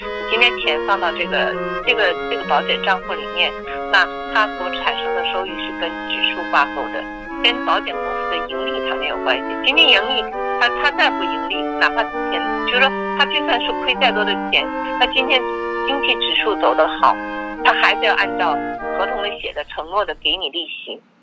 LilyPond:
<<
  \new Staff \with { instrumentName = "flute" } { \time 4/4 \tempo 4 = 99 dis''4 cis''4. dis''8 f''4 | dis''2 f''2 | g''4 gis''2.~ | gis''4 f''4 e''2 |
fis''4 g''8 gis''8 a''4 fis''4 | g''8. b''16 ais''4 a''4 g''4 | a''4 ais''2 g''4 | gis''4 g''4 f''4 dis''4 | }
  \new Staff \with { instrumentName = "oboe" } { \time 4/4 b'4 ais'4. c''8 cis''4~ | cis''4 c''4 cis''2~ | cis''4 c''2. | cis''4 d''4 c''4 a'4 |
c''4 d''4 e''4 d''4~ | d''2~ d''8 c''8 ais'4 | c''4 d''2 ais'4 | c''4 ais'4. gis'8 g'4 | }
  \new Staff \with { instrumentName = "clarinet" } { \time 4/4 gis'8 fis'8 f'4 fis'4 gis'4 | ais'4 gis'2. | ais'4 dis'2. | e'4 gis'4 g'4 fis'8 e'8 |
a'4 g'8 fis'8 e'4 a'4 | d'4 g'4. fis'8 d'4 | dis'4 f'2 dis'4~ | dis'2 d'4 ais4 | }
  \new Staff \with { instrumentName = "bassoon" } { \time 4/4 gis4 ais8 gis8 fis8 f8 dis8 cis8 | fis4 gis4 cis4 cis'8 c'8 | ais4 gis2. | cis'4 b4 c'4 cis'4 |
b8 a8 b4 cis'4 d'4 | ais8 a8 g4 d'4 g4 | c'4 ais2 dis'4 | gis4 ais4 ais,4 dis4 | }
>>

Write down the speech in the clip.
你今天钱放到这个这个这个保险账户里面，那它所产生的收益是跟指数挂钩的，跟保险公司的盈利它没有关系。今天盈利，它它再不盈利，哪怕钱就是说他就算是亏再多的钱，那今天经济指数走得好，他还是要按照合同里写的承诺的给你利息。